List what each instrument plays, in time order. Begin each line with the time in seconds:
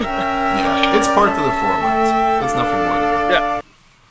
0.00 double bass C#4, cello A#4, viola E5, flute G5
0.64 viola D5
1.22 cello A4, viola E5, flute A5
1.79 double bass A3, flute G5
2.41 double bass D4, viola D5, flute F5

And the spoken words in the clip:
yeah, it's part of the format. It's nothing more than that. Yeah.